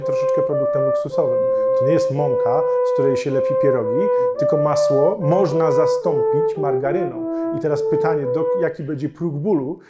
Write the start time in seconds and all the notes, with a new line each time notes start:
0.00 C5
0.50 D5
1.10 C5
2.15 B4
3.27 C5
3.81 B4
4.35 D5
5.20 C5
5.47 B4
6.01 A4
6.55 G4
6.84 F4
7.11 E4
7.68 A4
8.21 B4